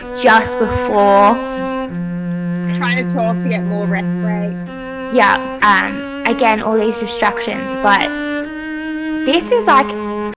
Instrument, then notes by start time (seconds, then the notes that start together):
cello
0.00 B3
0.95 C4
1.89 F3
4.66 C4
5.62 C#4
6.57 A#3
7.50 C4
7.98 D4
8.44 D#4
9.39 G#3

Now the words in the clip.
just before. Trying to talk to get more rest break. Yeah. Um, again, all these distractions, but this is like